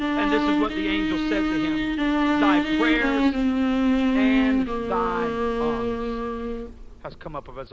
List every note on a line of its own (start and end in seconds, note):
0.00 0.67 D4
0.69 1.97 D#4
1.97 2.64 D4
2.64 2.98 D#4
3.00 3.32 C#4
3.32 4.65 C4
4.66 6.66 A#3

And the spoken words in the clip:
And this is what the angel said to him thy prayers and thy alms has come up as